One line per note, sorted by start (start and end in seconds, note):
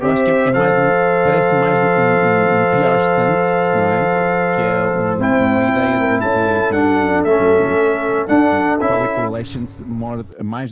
0.00 0.54 C4
0.00 0.52 G4
0.00 5.97 C5
0.00 0.53 E5
0.53 5.18 F3
0.53 5.19 A4
0.53 5.18 F5
5.18 6.21 C4
5.18 6.74 E4
5.18 6.20 G5
5.99 6.22 A#4
6.20 6.73 C#4
6.20 9.32 A4
6.20 6.72 A5
6.72 7.24 D4
6.72 7.26 D4
6.72 7.23 F#5
7.24 8.28 A3
7.24 8.28 C#4
7.24 8.27 E5
8.27 8.79 D4
8.27 8.79 F#5
8.80 9.33 C#4
8.80 9.32 E4
8.80 9.32 E5